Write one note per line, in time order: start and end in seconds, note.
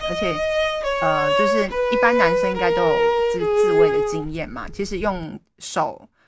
0.00 0.83 D#5
0.83 1.67 C#5
1.70 2.54 B4
2.54 3.38 A#4
3.38 4.23 G#4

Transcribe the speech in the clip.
而且，呃，就是一般男生应该都有自自慰的经验嘛。其实用手。